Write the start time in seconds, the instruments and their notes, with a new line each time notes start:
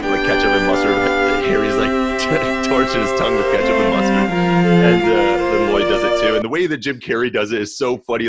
0.00 cello B3, viola D4, violin G4 G5
0.73 violin F5
1.39 cello C4, viola C4, violin E5
2.85 viola G4, violin C5
3.23 cello A#3
3.58 cello A3, viola C4, violin F5
3.93 cello G3
4.28 cello F3, viola F4, violin A#4
4.63 violin A4
4.99 cello A#3, violin A#4
5.38 violin C5
5.70 violin D5